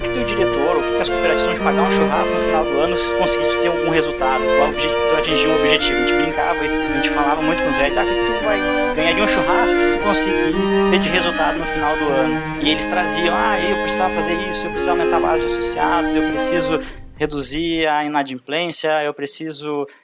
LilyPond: <<
  \new Staff \with { instrumentName = "violin" } { \time 4/4 \tempo 4 = 114 d''4. dis''8 f''4 dis''4~ | dis''4 d''2. | c''4 d''4 dis''4 f''4 | g''2 gis''4 ais''4 |
g''4 gis''8 g''8 f''4 g''8 gis''8 | ais''4 gis''4 g''2 | gis''1~ | gis''2 g''2 | }
  \new Staff \with { instrumentName = "violin" } { \time 4/4 ais'2 c''4 ais'4 | c''4 ais'2. | c''4 ais'4 a'4 ais'4~ | ais'2 c''4 d''4~ |
d''4 c''4. ais'4. | dis''2 ais'2 | c''1 | gis'4 ais'2 c''4 | }
  \new Staff \with { instrumentName = "viola" } { \time 4/4 f'2. g'4 | f'1~ | f'2 dis'4 f'4 | dis'2. f'4 |
d'4 dis'4 f'4 dis'8 f'8 | g'4 dis'2.~ | dis'1 | f'2 dis'2 | }
  \new Staff \with { instrumentName = "cello" } { \time 4/4 ais,4 ais4 a4 g4 | a4 ais2. | a4 ais4 c'4 d'4 | dis'4 d'4 c'4 ais4 |
b4 c'4 d'4 dis'4 | g4 c'8 d'8 dis'4 dis4 | gis1 | cis'8 c'8 ais4 dis'4 c'4 | }
>>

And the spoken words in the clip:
que tu, diretor, o que que as cooperativas vão te pagar um churrasco no final do ano se tu conseguir ter algum resultado, com o objetivo que tu atingir um objetivo. A gente brincava a gente falava muito com os redes, ah, o que que tu vai ganhar de um churrasco tu conseguir ter de resultado no final do ano. E eles traziam, ah, eu precisava fazer isso, eu preciso aumentar a base de associados, eu preciso reduzir a inadimplência, eu preciso